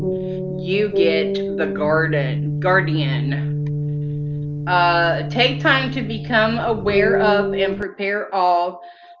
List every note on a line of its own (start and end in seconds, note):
0.00 0.91 F#3
0.91 1.83 G3
1.83 6.86 D3
6.86 7.79 G3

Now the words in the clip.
you get the garden guardian. Uh, take time to become aware of and prepare all